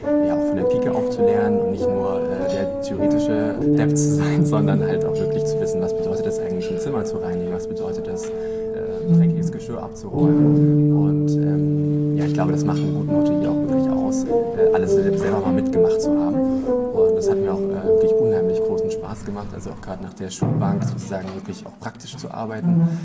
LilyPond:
\new Staff \with { instrumentName = "tuba" } { \time 4/4 \tempo 4 = 101 d'4 b4 ais4 b4 | cis'4 d'4 d2 | a1~ | a1~ |
a4 d2.~ | d2 d'4 c'4 | ais8 a8 g4 c'8 a8 d'8 c'8 | b8 a8 g4 a2 | }